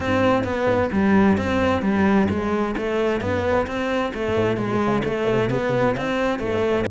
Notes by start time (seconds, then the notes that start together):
0.00 C4
0.44 B3
0.92 G3
1.37 C4
1.82 G3
2.29 G#3
2.77 A3
3.20 B3
3.66 C4
4.13 A3
4.56 G#3
5.04 A3
5.50 B3
5.96 C4
6.39 A3